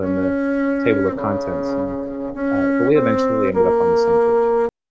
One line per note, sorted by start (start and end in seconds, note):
0.00 1.15 C#4
1.15 2.33 C#3
2.34 2.93 C#4
2.93 3.52 C4
3.53 4.69 A#3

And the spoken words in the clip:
in the table of contents and uh, but we eventually ended up on the same page